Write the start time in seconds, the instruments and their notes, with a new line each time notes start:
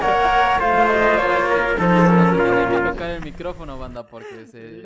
0.00 cello A#3 A#4, trumpet C#5, flute F#5
0.58 cello A3 F4, trumpet C5, flute F5
0.89 flute D#5
1.17 cello A#3, flute C#5
1.49 trumpet A#4
1.78 cello F3 D#4, trumpet A4, flute C5
2.05 cello C#4, flute A#4
2.36 cello A#2, trumpet F4